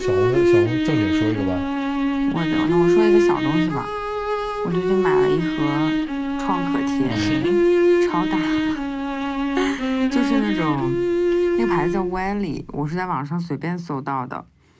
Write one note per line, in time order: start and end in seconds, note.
0.00 0.33 F#4
0.33 0.65 F4
0.65 1.33 D#4
1.34 2.35 C#4
2.35 2.68 D#4
2.68 3.35 F4
3.35 3.69 D#4
3.69 4.70 G#4
4.71 5.38 F#4
5.38 6.05 D#4
6.07 7.08 C#4
7.09 7.42 D#4
7.42 8.09 F4
8.09 8.75 D#4
8.75 9.76 C#4
9.78 10.10 C4
10.10 10.42 C#4
10.42 10.75 D#4
10.80 12.14 F4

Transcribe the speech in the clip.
小红在小红正经说一个吧。我的，那我说一个小东西吧。我最近买了一盒创可贴，超大，就是那种 那个牌子叫 Welly，我是在网上随便搜到的。